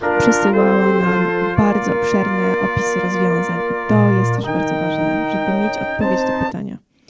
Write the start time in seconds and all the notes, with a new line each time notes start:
0.01 A#3 D4 F4 A#4
0.51 A3 C4 C5
0.79 G4
1.02 F3 F4 A4
1.56 A#3 A#4 D5
3.88 A#2
4.43 D#3 D#4 G5
4.96 D#4
5.45 C#4
5.99 C4 C5 A5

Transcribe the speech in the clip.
przesyłała nam bardzo obszerne opisy rozwiązań. I to jest też bardzo źródłe, żeby mieć odpowiedź do pytania.